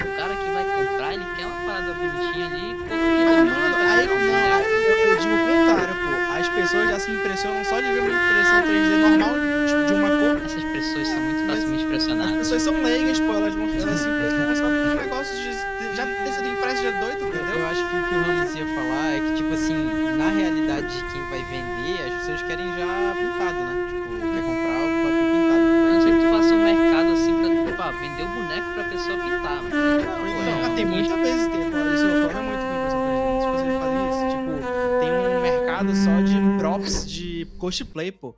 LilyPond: \new Staff \with { instrumentName = "cello" } { \time 4/4 \tempo 4 = 52 g'4 f'4. e'8 f'8 g'8 | a'8 e'8 f'4 g'4 f'8 dis'8 | d'4 dis'2. | d'4 g'2 f'4 |
dis'2 f'2~ | f'4 e'2. | f'4.~ f'16 d'16 e'4. d'8 | c'2 b4 g4 | }